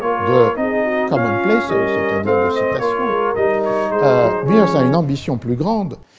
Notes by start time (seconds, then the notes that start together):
0.00 A#3 F4 A#4 C#5
0.55 C4 D#4 G#4 D#5
0.84 F#4
1.11 C#4 F4 F5
1.68 G3 A#4 D#5
2.23 A3 C4 C5 F5
2.54 D#5
2.78 A#3 F4 A#4 C#5
3.06 G#3
3.35 G3 D#4 D#5
3.64 C#5
3.90 G#3 G#4 C5
4.22 F#3
4.44 F3 C#4 C#5